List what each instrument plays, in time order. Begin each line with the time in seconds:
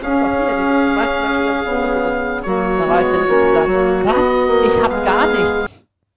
0.00 bassoon C#4, saxophone C#4, viola G#4, oboe F5
1.64 bassoon C#3, saxophone B3
2.42 bassoon F#3, saxophone A#3, viola F#4, oboe C#5
2.83 bassoon G#3, saxophone B3
3.26 bassoon A#3, saxophone C#4
3.66 bassoon F#3, saxophone A#3
4.05 saxophone B3, bassoon B3, oboe D#5
4.47 bassoon A#3
4.89 bassoon G#3, viola G#4, oboe F5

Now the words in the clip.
guck doch hier, die, die meisten Menschen werden froh, wenn sie das erreicht hätten, würden sie sagen, was? Ich hab gar nichts.